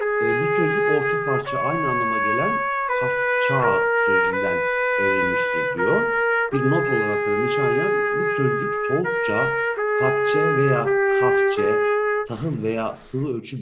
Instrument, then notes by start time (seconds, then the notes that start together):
trumpet
0.00 G#4
1.45 C#5
2.88 B4
3.63 A#4
4.32 B4
5.78 A#4
6.52 G#4
9.04 A#4
9.77 G#4
10.85 G4
11.56 G#4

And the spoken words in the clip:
E, bu sözcük orta Farsça aynı anlama gelen kafça sözcüğünden evrilmiştir diyor. Bir not olarak da Nişanyan bu sözcük Soğutça, kapçe veya kafçe, tahıl veya sıvı ölçü